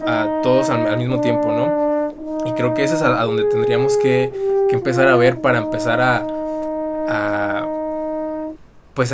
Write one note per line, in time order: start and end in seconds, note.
0.00 1.05 D#4
1.08 2.15 D4
2.15 3.22 D#4
3.22 4.30 G#4
4.31 4.81 G4
4.81 5.34 F4
5.34 8.56 D#4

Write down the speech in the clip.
a todos al, mismo tiempo, ¿no? Y creo que eso es a, donde tendríamos que, que, empezar a ver para empezar a, a pues